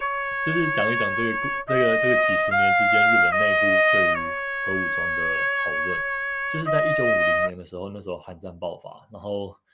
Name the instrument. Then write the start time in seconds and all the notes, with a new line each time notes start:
trumpet
0.00 C#5
1.67 D#5
2.50 F5
3.31 D#5
4.14 C#5
6.65 D#5